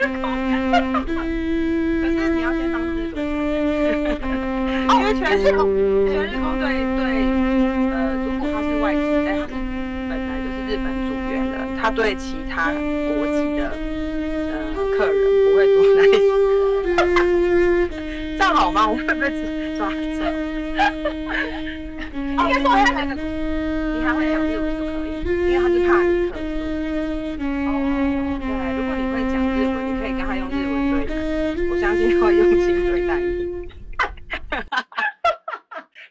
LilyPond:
\new Staff \with { instrumentName = "viola" } { \time 4/4 \tempo 4 = 57 c'4 e'2 d'4 | c'4 g4 c'2 | d'4 c'2. | d'4 dis'4 g'2 |
f'4 dis'2.~ | dis'4 cis'4 dis'2 | f'4 dis'4 cis'4 c'4~ | c'4 cis'8 dis'8 f'2 | }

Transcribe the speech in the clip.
空。可是你要先当日本人哎、欸，因为全日空，欸、全日空对对，呃，如果他是外籍，哎、欸，他是本来就是日本组员的，他对其他。国籍的 呃客人不会多 nice，这样好吗？我会不会抓走？应该说他那个，你还会讲日文就可以，因为他就怕你客诉。哦，对，如果你会讲日文，你可以跟他用日文对谈，我相信他会用心对待你。